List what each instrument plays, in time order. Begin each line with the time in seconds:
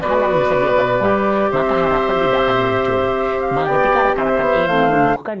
0.00 bassoon B3, clarinet F#4, oboe B4, flute D5
0.99 bassoon G3, clarinet G4
1.51 bassoon C4, oboe C5, flute E5
3.40 flute F5
3.64 bassoon B3, oboe D5, flute G5
4.15 bassoon C4, oboe C5, flute E5
4.40 bassoon B3
4.67 bassoon A3, clarinet C4, flute F5
4.89 clarinet D4